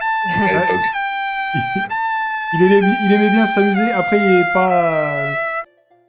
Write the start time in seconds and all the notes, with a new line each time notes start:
0.00 A5
0.93 G5
1.89 A5
2.81 G5
3.74 F5
4.70 E5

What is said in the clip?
À l'époque. il, il aimait, il aimait bien s'amuser. Après, il est pas.